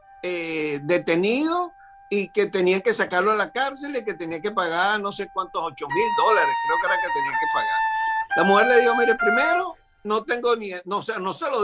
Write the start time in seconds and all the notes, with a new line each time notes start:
0.00 G5
5.89 A#5
6.86 A5
7.08 A#5
7.32 A5
8.30 G5
9.18 F5